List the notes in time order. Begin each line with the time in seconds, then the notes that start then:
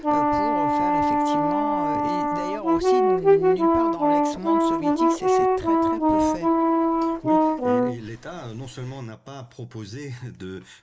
0.00 D4
2.60 E4
2.80 F#4
3.22 G4
3.38 F#4
3.56 E4
3.96 D4
4.41 E4
4.80 D4
4.95 E4
5.19 F#4
5.60 E4
5.97 D#4
6.38 E4
7.22 D#4
7.58 B3